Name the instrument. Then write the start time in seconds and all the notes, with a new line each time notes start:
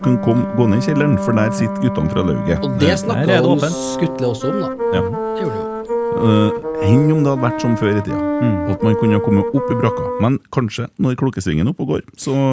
bassoon
0.00 G3
3.67 C3
4.39 C4
4.77 A#3
5.10 A3
5.87 A#3
6.61 D#3
7.33 D#4
8.07 D4
8.78 A#3
9.54 B3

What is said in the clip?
kan komme, gå ned i kjelleren, for der sitter guttene fra lauget. Og det snakka. Skutle også om, da. Ja. Det gjorde han jo. Uh, Enn om det hadde vært som før i tida, mm. at man kunne komme opp i brakka. Men kanskje, når klokkesvingen er oppe og går, så